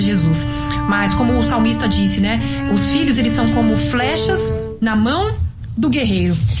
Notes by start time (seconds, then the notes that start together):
0.00 D4
2.38 C#4
3.18 D4
3.97 A3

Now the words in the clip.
Jesus, mas como o salmista disse, né, os filhos eles são como flechas na mão do guerreiro.